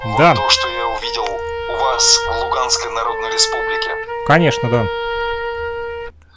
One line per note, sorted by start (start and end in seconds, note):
0.00 1.01 C5
1.02 3.05 A#4
3.05 4.07 A4
4.07 6.10 A#4